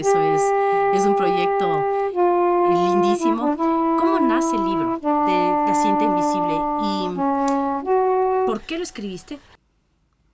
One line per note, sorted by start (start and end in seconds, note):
0.00 2.11 G4
2.11 3.17 F4
3.17 3.35 E4
3.38 3.55 D4
3.55 4.98 E4
4.99 7.11 D4
7.11 7.82 C#4
7.82 8.54 F#4